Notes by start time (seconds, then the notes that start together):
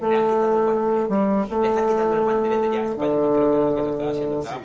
0.00 A3
1.08 G3
1.49 A3
2.96 D3